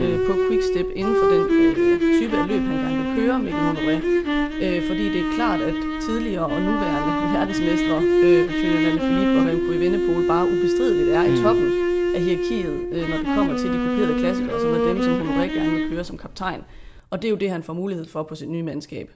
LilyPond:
\new Staff \with { instrumentName = "viola" } { \time 4/4 \tempo 4 = 120 fis'2 g'4 e'8 f'8 | e'8 d'8 c'2 d'8 dis'8 | f'8 d'8 dis'2.~ | dis'4 d'2 dis'4 |
f'4 dis'4 c'4 f'4~ | f'1~ | f'2 dis'8 cis'8 b4~ | b4 ais4 b8 cis'8 dis'4 | }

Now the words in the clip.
øh, på Quickstep inden for den øh, type af løb, han gerne vil køre, Mikkel Honoré. Øh, fordi det er klart, at tidligere og nuværende verdensmestre, øh, Julian Alaphilippe og Remco Evenepoel, bare ubestrideligt er mm. i toppen af hierarkiet, øh, når det kommer til de kuperede klassikere, som er dem, som Honoré gerne vil køre som kaptajn. Og det er jo det, han får mulighed for på sit nye mandskab.